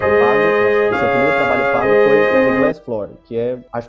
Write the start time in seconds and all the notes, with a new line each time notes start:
0.00 G#3 G#4 C5 D#5
0.91 C#4 C#5 F5
1.81 G#3 C5 D#5
2.31 C4